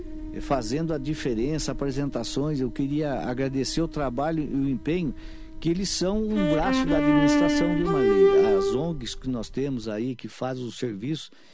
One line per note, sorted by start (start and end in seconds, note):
0.00 6.35 D#4
6.35 6.60 D4
6.63 6.87 C4
6.87 7.85 D4
7.85 8.83 G4